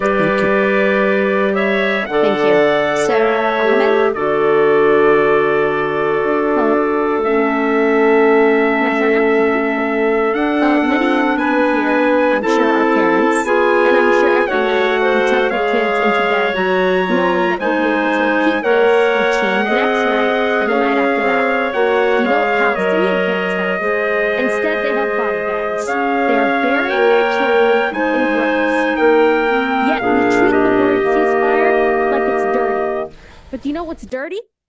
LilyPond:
<<
  \new Staff \with { instrumentName = "trumpet" } { \time 4/4 \tempo 4 = 58 d''4. e''8 fis''4 e''4 | d''2. e''4~ | e''2 fis''4 gis''4 | a''4 gis''4 fis''4 f''4 |
ais''4 gis''4 fis''2 | f''4 fis''8 f''8 dis''2~ | dis''4 f''4 g''4 gis''4 | g''4 f''8 dis''2~ dis''8 | }
  \new Staff \with { instrumentName = "clarinet" } { \time 4/4 b'4. cis''8 d''4 cis''4 | a'1~ | a'2. b'4 | a'4 gis'4 cis''8 c''8 cis''4~ |
cis''4 c''4 cis''4 dis''4 | cis''2. c''4~ | c''4 cis''2 c''4 | ais'4 gis'8 g'2~ g'8 | }
  \new Staff \with { instrumentName = "clarinet" } { \time 4/4 g'2 a'4. g'8 | fis'2. cis'4~ | cis'2 d'2 | e'4 f'4 fis'4 gis'4 |
fis'8 f'8 dis'4 ais'4 gis'4~ | gis'4 fis'8 gis'8 ais'4 gis'4~ | gis'2 ais'4 dis'4~ | dis'8 c'8 d'4 ais2 | }
  \new Staff \with { instrumentName = "bassoon" } { \time 4/4 g2 d4 a4 | d2 d'4 a4~ | a2 d'8 c'8 b4 | c'4 b4 a4 gis4 |
fis4 gis4 ais4 c'4 | cis'8 c'8 ais8 gis8 fis4 gis4~ | gis4 cis'4 ais4 gis4 | ais4 ais,4 dis2 | }
>>